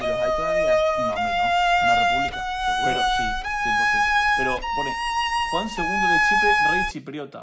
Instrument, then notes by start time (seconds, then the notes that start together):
violin
0.00 D#5
1.15 F5
2.31 F#5
3.43 G#5
4.62 A#5
5.76 G#5